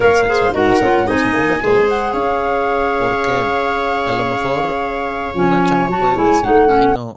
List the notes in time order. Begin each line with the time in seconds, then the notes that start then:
0.00 A#3 A#4 C#5 F5
0.27 G#4 C5
0.53 D#4 F#4 A#4 F#5
0.81 C#4 F4
1.06 C4 D#4 D#5 G#5
1.33 A#3
1.61 G#3 G#4 C5
1.89 F#5
2.12 C#4 C#5 F5
5.34 F3 C#4 G#5
5.87 F#3 F#4 A5
6.14 G#3 E4 G#5
6.43 A3 D#4 F#5
6.67 C#4